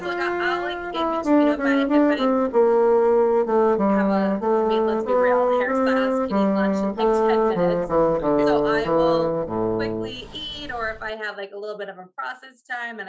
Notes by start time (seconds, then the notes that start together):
0.00 F4
0.93 E4
1.24 D4
1.57 C#4
1.88 D4
2.17 C4
2.52 A#3
3.46 A3
3.77 G3
4.40 A3
5.05 B3
5.66 C4
6.30 G3
6.96 A3
7.54 F3
7.88 E3
8.20 D3
8.83 E3
9.46 A2